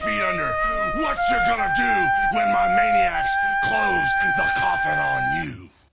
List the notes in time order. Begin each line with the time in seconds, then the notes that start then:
0.00 D#5
1.16 F5
1.57 G5
2.32 F5
3.12 G5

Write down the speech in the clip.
feet under. What you gonna do when my maniacs close the coffin on you?